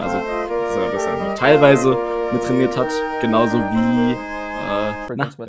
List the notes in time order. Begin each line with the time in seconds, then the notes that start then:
0.00 A3 C4 C5 F5
0.25 F4 D#5
0.47 A#3 A#4 D5
0.91 A3 G4
1.17 G3 D#5
1.38 A3 F4 C5 F5
1.64 D#5
1.85 A#3 A#4 D5
2.34 A#2
2.75 D#3 D#4 G5
3.27 D#4
3.47 D4
3.74 C4 C5
3.94 A#3
4.15 G#3 G#5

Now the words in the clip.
Also dass er, dass er nur teilweise mit trainiert hat, genauso wie äh, Dragon Smith.